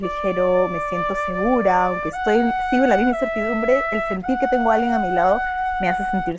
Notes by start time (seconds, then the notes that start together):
0.01 D5
2.12 F#5
3.12 E5
4.22 F#5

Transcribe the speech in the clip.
ligero, me siento segura, aunque estoy, sigo en la misma incertidumbre, el sentir que tengo a alguien a mi lado me hace sentir